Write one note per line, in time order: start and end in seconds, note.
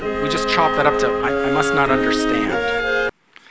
0.00 1.24 G#3
0.00 1.24 C4
0.00 2.49 G#4
0.00 1.24 D#5
1.24 1.85 C#4
1.24 1.86 C#4
1.24 1.85 F5
1.85 2.50 C4
1.85 2.48 D#4
1.85 2.47 D#5
2.49 3.09 A#3
2.49 2.79 A#4
2.49 2.80 C#5
2.49 3.09 F5
2.79 3.09 G#4
2.79 3.09 C5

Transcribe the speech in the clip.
We just chop that up to, I, I must not understand.